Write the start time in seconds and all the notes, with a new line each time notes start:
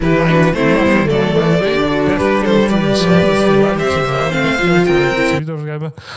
0.00 E3 E4 G4 B4
0.27 D4 F#4
0.53 A3 C4 E4 C5
0.80 G3 B3
1.05 F#3 A3 A4 D5
1.34 E3
1.61 D3 D4 G4
1.89 F#4
2.16 G3 G4 B4
2.42 A4 C5
2.68 G4 B4 D5
2.98 F3
3.24 G3
3.77 C4 C5 E5
4.04 A#3
4.30 A3 C4 F5
4.59 F3 F4
4.85 C4 A#4 G5
5.16 E4